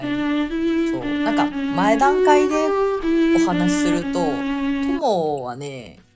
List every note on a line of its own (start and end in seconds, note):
0.02 0.50 D4
0.50 1.00 E4
1.02 1.51 D4
1.51 2.01 C#4
2.01 2.50 F#4
2.50 3.00 G4
3.02 3.50 E4
3.50 4.00 D4
4.01 4.99 C#4